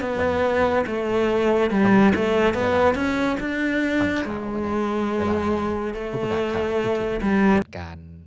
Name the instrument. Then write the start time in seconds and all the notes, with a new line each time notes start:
cello
0.00 B3
0.86 A3
1.70 G3
2.15 A3
2.54 B3
2.94 C#4
3.40 D4
4.24 G#3
5.93 A3
7.21 G3